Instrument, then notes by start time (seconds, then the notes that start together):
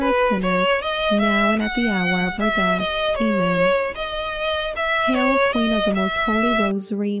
violin
0.00 B4
0.42 C#5
0.81 D#5
1.19 E5
1.60 F#5
2.40 E5
2.78 D#5
3.15 C#5
3.95 D#5
4.75 E5
5.14 C#5
5.53 D#5
5.95 E5